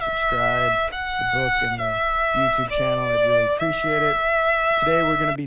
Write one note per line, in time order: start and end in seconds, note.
0.00 0.90 E5
0.92 1.77 F#5
1.77 2.67 E5
2.69 3.58 D5
3.58 5.36 E5